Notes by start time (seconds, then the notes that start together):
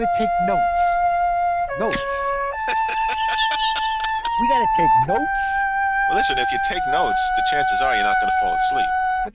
0.00 F5
1.68 C#5
2.52 A5
4.21 A#5
4.63 A5
5.06 G5
6.73 F#5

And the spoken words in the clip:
to take notes?" Notes. we got to take notes. Well, listen. If you take notes, the chances are you're not going to fall asleep. But